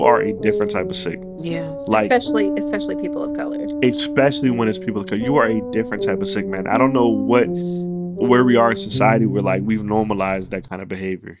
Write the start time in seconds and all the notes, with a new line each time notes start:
0.00 A3
0.39 G#3
0.77 F#3
1.49 C#4
2.25 D4
4.45 F#3
5.20 B3
5.97 G3
6.70 C4
7.43 F3
8.15 G3
8.93 C3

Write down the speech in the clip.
are a different type of sick. yeah. Like, especially especially people of color. especially when it's people because you are a different type of sick man. I don't know what where we are in society where like we've normalized that kind of behavior.